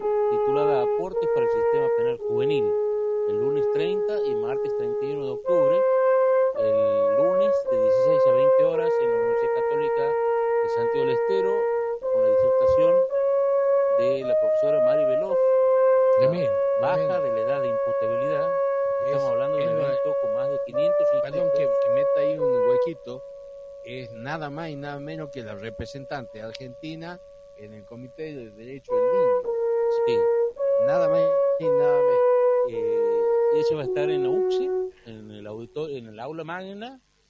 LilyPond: \new Staff \with { instrumentName = "horn" } { \time 4/4 \tempo 4 = 55 gis'4 ais'4 gis'2~ | gis'4 c''4 cis''4 c''4 | ais'2. c''4 | cis''4 dis''4 c''4 cis''4~ |
cis''2. d''8 cis''8~ | cis''8 b'8 cis''2.~ | cis''2~ cis''8 b'8 ais'4 | cis''4 b'4 ais'4 fis'4 | }